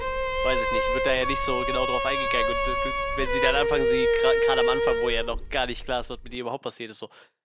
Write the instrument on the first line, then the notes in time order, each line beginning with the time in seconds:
viola
0.00 C5
1.20 C#5
3.25 B4
3.54 A#4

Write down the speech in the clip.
weiß ich nicht, wird da ja nicht so genau drauf eingegangen. Und wenn sie dann anfangen, sie gerade am Anfang, wo ja noch gar nicht klar ist, was mit ihr überhaupt passiert ist, so,